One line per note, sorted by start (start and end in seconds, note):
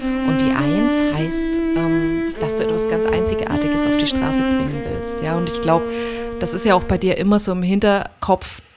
0.00 0.57 C4
0.57 1.16 D4
1.17 2.34 E4
2.36 3.51 A3
3.51 4.09 D4
4.09 4.68 C4
4.72 7.07 A#3